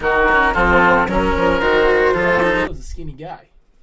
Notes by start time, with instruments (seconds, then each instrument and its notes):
0.00 bassoon D#3, cello D#4, oboe F#4, flute A#4
0.31 cello C#4
0.53 bassoon F3, cello C4, oboe F4, flute A4
1.07 bassoon F#3, cello C#4, flute A#4, oboe A#4
1.36 bassoon F3
1.60 bassoon D#3, cello F#4, flute C5
2.13 bassoon F3, cello F4, oboe A4
2.42 cello D#4